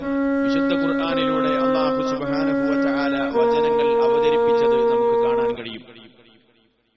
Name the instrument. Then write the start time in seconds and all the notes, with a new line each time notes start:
bassoon
0.00 C#4
1.08 C4
2.22 C#4
3.32 A#3